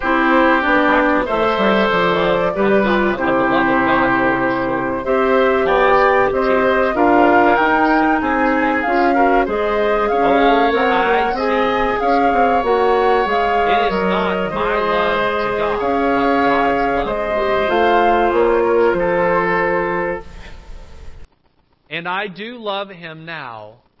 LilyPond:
<<
  \new Staff \with { instrumentName = "flute" } { \time 4/4 \tempo 4 = 95 c''4 d''4 e''4 d''4~ | d''4 c''2. | e''4 g''4 dis''4 f''4 | g''4 gis''4 f''4 dis''4 |
f''4 fis''4 gis''4 f''4 | fis''4 f''4 dis''2~ | dis''4 f''2 dis''4 | f''4 cis''4 c''2 | }
  \new Staff \with { instrumentName = "oboe" } { \time 4/4 g'2 c''2 | b'4 g'2. | c''4 d''4 c''4 ais'4~ | ais'4 gis'4. ais'8 c''4 |
cis''2 dis''4 cis''4~ | cis''2. c''4~ | c''4 cis''2 c''4~ | c''4. ais'8 a'2 | }
  \new Staff \with { instrumentName = "clarinet" } { \time 4/4 e'4 d'4 a'2 | g'8 f'8 e'2. | g'2. f'4 | dis'2 f'8 fis'8 gis'4~ |
gis'4 ais'4 gis'2 | fis'4 gis'4 ais'4 gis'4~ | gis'2.~ gis'8 g'8 | f'1 | }
  \new Staff \with { instrumentName = "bassoon" } { \time 4/4 c'4 b4 a8 g8 f4 | g4 c2. | c'4 b4 c'4 d'4 | dis'4 c'4 cis'4 gis4 |
cis'4 c'8 ais8 c'4 cis'8 c'8 | ais4 gis4 fis4 gis4~ | gis4 cis'2 gis4 | a4 ais4 f2 | }
>>